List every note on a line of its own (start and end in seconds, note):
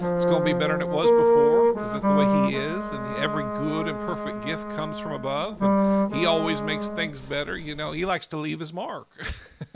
0.00 1.01 F3
1.01 1.74 A#3
1.74 1.99 G#3
2.01 2.51 G3
2.51 5.56 G#3
5.59 6.09 G3
6.09 7.10 G#3